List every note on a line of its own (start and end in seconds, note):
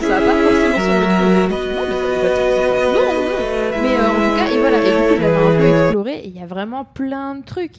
0.00 0.75 C#4
0.00 0.74 E4
0.00 0.75 G#4
0.00 1.49 E5
0.75 1.49 F#3
0.75 3.72 F#4
0.75 1.50 A#4
1.49 3.34 B3
1.49 4.47 B4
1.49 3.71 D#5
3.39 3.74 A3
3.71 4.48 G#3
3.71 5.94 E4
3.71 4.44 E5
4.44 5.17 A3
4.44 5.21 A4
4.44 5.18 C#5
5.17 5.91 E3
5.17 5.94 G#4
5.17 5.57 B4
5.60 5.94 C#5